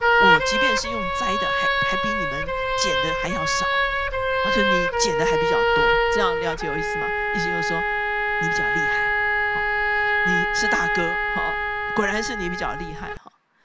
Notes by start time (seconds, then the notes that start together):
0.00 A#4
0.39 C5
0.83 C#5
2.47 C5
3.28 C#5
4.11 C5
4.92 A#4
6.58 G#4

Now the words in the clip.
我即便是用摘的，还还比你们捡的还要少，而且你捡的还比较多。这样了解我意思吗？意思就是说，你比较厉害，哈，你是大哥，哈，果然是你比较厉害，哈。